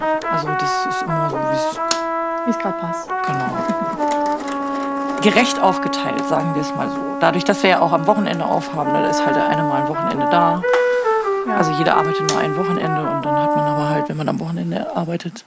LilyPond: \new Staff \with { instrumentName = "trombone" } { \time 4/4 \tempo 4 = 136 dis'8 e'8 fis'4. e'8 dis'4 | e'2. fis'4 | e'4 d'4 cis'2~ | cis'1~ |
cis'1 | d'2~ d'8 e'8 d'4 | b'4 a'8 g'8 fis'4 g'4~ | g'4 fis'8 e'8 d'2 | }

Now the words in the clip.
Also das ist immer so, wie es Wie es gerade passt. genau. Gerecht aufgeteilt, sagen wir es mal so. Dadurch, dass wir ja auch am Wochenende aufhaben, ne, da ist halt der eine mal ein Wochenende da. Ja. Also jeder arbeitet nur ein Wochenende und dann hat man aber halt, wenn man am Wochenende arbeitet.